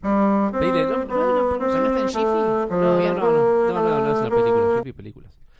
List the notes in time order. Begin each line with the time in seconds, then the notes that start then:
0.03 G3
0.51 C4
1.09 B3
1.59 C4
2.13 A3
2.69 F3
3.19 A#3
3.74 A3
4.29 A#3